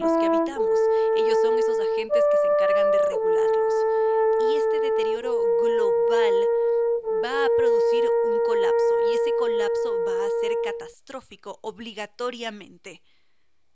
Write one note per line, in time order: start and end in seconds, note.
0.00 0.52 E4
0.55 2.09 A4
2.09 3.12 D5
3.12 5.21 A4
5.22 7.03 A#4
7.03 7.29 A4
7.29 10.94 A#4